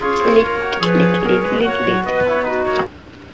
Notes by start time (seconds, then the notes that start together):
0.00 C#4 F4 G#4 C#5
0.20 C4
0.41 A#3 A#4
0.61 F#4
0.80 F3 G#4 B4
1.22 F#3 A#4
1.42 G#3 B4
1.61 A#3 F#4 C#5 F#5
1.86 F#3
2.03 B3 B4 D#5
2.26 E4 C#5
2.44 D#4 F#4 B4
2.65 A#3 C#5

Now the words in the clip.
lit, lit, lit, lit, lit.